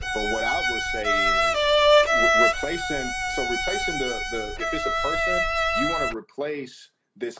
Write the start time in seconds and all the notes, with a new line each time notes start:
0.01 F#5
1.03 E5
1.54 D5
2.06 E5
2.53 F#5
4.60 E5